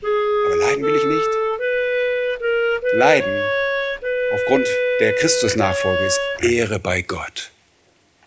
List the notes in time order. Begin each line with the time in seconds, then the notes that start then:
0.02 G#4
0.80 A4
1.59 B4
2.40 A#4
2.82 B4
3.18 C#5
4.01 B4
5.58 C#5